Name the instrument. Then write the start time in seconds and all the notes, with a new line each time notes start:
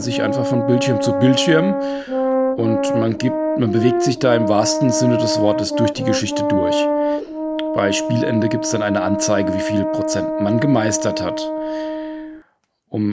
horn
0.00 C#4
2.07 C4
2.56 C#4
3.11 D#4
3.65 F4
4.14 D#4
5.68 D4
5.96 C4
6.21 D4
7.25 D#4